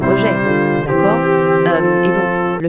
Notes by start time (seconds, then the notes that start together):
0.00 C3 G3 E4 C5
0.41 D3 F4
0.86 E3 C4 G4
1.71 F3 F4 A4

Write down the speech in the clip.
rejet. D'accord? Euh, Et donc, le